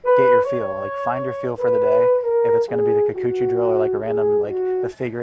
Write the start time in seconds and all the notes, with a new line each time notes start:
0.03 B4
0.44 C#5
1.58 B4
2.23 A#4
2.69 G#4
3.14 F#4
4.04 G#4
4.47 F#4